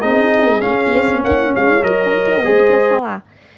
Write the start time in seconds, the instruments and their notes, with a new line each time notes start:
0.00 tuba C4, trombone D#4, horn G#4, trumpet D#5
0.60 trombone C#4, tuba C#4, trumpet F5
0.93 tuba C4
1.23 tuba A#3, horn C#5, trumpet F#5
1.55 tuba G#3, trumpet F5
1.82 tuba F#3, trombone A#4, trumpet D#5
2.44 tuba G#3, trombone G#4, horn C5